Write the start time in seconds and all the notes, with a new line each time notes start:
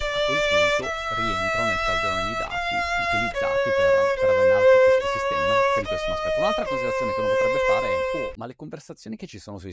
0.00 D5
0.82 E5
2.50 F5
3.33 C#5
4.17 C5
5.00 C#5
5.85 D#5
6.65 C5